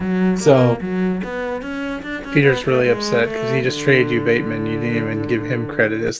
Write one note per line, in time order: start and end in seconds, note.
0.00 0.39 F#3
0.39 0.80 A#3
0.81 1.21 F#3
1.23 1.61 B3
1.61 2.02 C#4
2.03 2.23 D4
2.24 2.43 C#4
2.43 2.63 B3
2.65 2.84 A3
2.84 3.24 G#3
3.24 3.63 A3
3.63 6.06 D3